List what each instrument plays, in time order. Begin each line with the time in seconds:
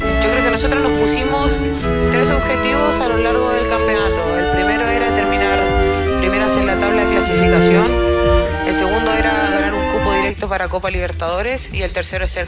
0.00 cello A3, viola C#4, violin A4 E5
0.59 cello D3, viola D4, violin F#5
1.21 viola C#4
1.81 cello E3, viola B3, violin G#4 E5
2.42 cello G#3, viola E4, violin B4
3.03 cello A3, violin A4 C#5
4.24 cello D4, viola D4, violin F#5
4.83 cello B3, violin G4 F5
6.06 viola C4, cello C4, violin D#5
6.66 cello A3, violin F4 F5
7.25 cello F3, viola F4, violin A4
7.85 cello A#3, violin A#4 D5
8.45 viola D#4, cello D#4
8.52 violin G5
9.10 cello D4
9.70 cello C4, violin C5 A5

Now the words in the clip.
yo creo que nosotros nos pusimos tres objetivos a lo largo del campeonato. El primero era terminar primeras en la tabla de clasificación, el segundo era ganar un cupo directo para Copa Libertadores y el tercero es ser